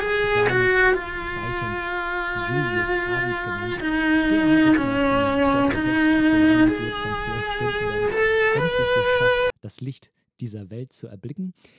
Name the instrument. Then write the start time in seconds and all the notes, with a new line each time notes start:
cello
0.00 G#4
0.49 F#4
0.94 F4
3.80 D#4
4.76 C#4
5.73 D#4
6.68 G#4
8.11 A4
8.58 B4